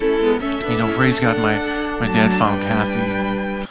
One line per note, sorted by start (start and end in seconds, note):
0.00 0.19 A3
0.00 0.21 C#4
0.00 0.39 E4
0.00 0.40 A4
0.19 0.39 G#3
0.19 0.40 B3
0.40 0.60 A3
0.40 0.61 C#4
0.40 2.43 A4
0.40 1.21 E5
0.62 0.81 B3
0.62 0.82 D4
0.81 1.02 C#4
0.81 1.01 E4
1.01 1.22 A3
1.01 1.21 C#4
1.21 2.02 D4
1.21 3.66 D4
1.21 2.03 F#5
2.02 2.43 F#3
2.02 2.44 A5
2.43 3.66 G3
2.43 3.66 B4
2.43 3.66 G5